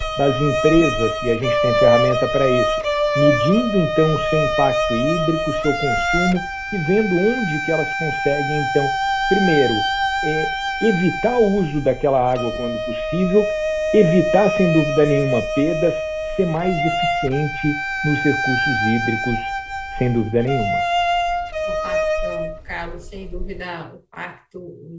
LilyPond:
\new Staff \with { instrumentName = "violin" } { \time 4/4 \tempo 4 = 85 dis''2 d''4 dis''4 | d''4 dis''2. | f''4 g''2.~ | g''1~ |
g''4. dis''2~ dis''8~ | dis''2.~ dis''8 f''8~ | f''8 g''2.~ g''8~ | g''4 f''4. dis''4. | }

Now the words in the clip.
das empresas, e a gente tem ferramenta para isso, medindo então o seu impacto hídrico, o seu consumo e vendo onde que elas conseguem, então, primeiro, é, evitar o uso daquela água quando possível, evitar, sem dúvida nenhuma, perdas, ser mais eficiente nos recursos hídricos, sem dúvida nenhuma. O pacto, Carlos, sem dúvida, o pacto